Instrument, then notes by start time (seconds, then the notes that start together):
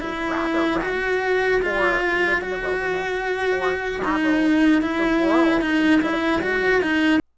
cello
0.00 E4
0.81 F#4
1.61 F4
2.41 F#4
4.04 D#4
4.81 E4
5.61 D#4
6.01 E4
6.41 F#4
6.81 D#4